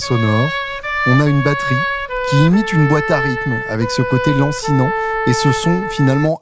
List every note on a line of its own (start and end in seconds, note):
0.01 0.82 C#5
0.82 1.24 D5
1.25 2.09 C#5
2.09 2.51 B4
2.51 3.77 A4
3.79 4.62 B4
4.62 6.29 A4